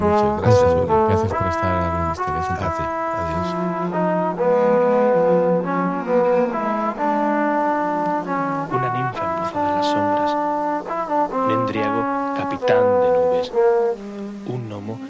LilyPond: \new Staff \with { instrumentName = "trombone" } { \time 4/4 \tempo 4 = 138 gis4 b4 a4 e'4~ | e'4 fis'4 e'2~ | e'4 dis'4 b2~ | b4 cis'4 b4 e'4 |
d'2. cis'4 | fis'4 e'4 d'2~ | d'4 e'8 d'8 c'4 cis'4~ | cis'4 b2 ais4 | }